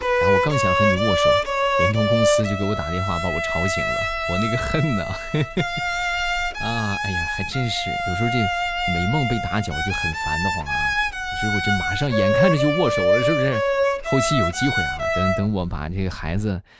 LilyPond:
\new Staff \with { instrumentName = "violin" } { \time 4/4 \tempo 4 = 124 b'4 cis''4 d''4 cis''4 | d''4 e''2.~ | e''2.~ e''8 f''8~ | f''4. gis''2 f''8~ |
f''1 | fis''8 gis''8 a''4 gis''4 fis''4~ | fis''4 cis''4 d''2 | cis''4 e''4 fis''4 e''4 | }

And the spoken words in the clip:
然后我刚想和你握手。联通公司就给我打电话，把我吵醒了。我那个恨呐，啊，哎呀，还真是有时候这美梦被打搅就很烦得慌啊。你说我这马上眼看着就握手了，是不是？后期有机会啊，等等我把这个孩子